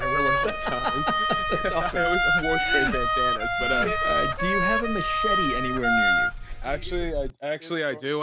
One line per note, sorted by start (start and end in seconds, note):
0.00 0.47 C#5
0.47 1.92 D#5
1.94 2.42 F5
2.42 2.90 F#5
2.91 3.39 D#5
3.39 3.86 F5
3.86 4.34 D#5
4.37 4.83 C#5
4.83 5.80 D#5
5.82 6.30 F5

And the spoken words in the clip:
I wear one all the time. that's awesome. I'm wearing bandanas, but uh, uh, do you have a machete anywhere near you? Actually, I actually I do.